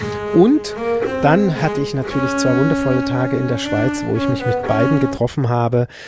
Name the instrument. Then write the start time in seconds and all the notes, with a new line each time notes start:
double bass
0.00 G#3
0.76 A#3
1.05 C4
1.55 G#3
2.09 C#4
3.63 D4
4.14 C#4
4.39 B3
4.66 C#4